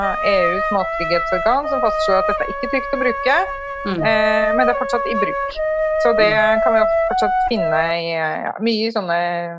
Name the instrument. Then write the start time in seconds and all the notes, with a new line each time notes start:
flute
0.01 D#5
0.78 E5
1.61 D#5
2.37 C#5
3.97 D#5
4.73 C#5
5.54 D#5
6.31 E5
7.09 F#5
7.54 E5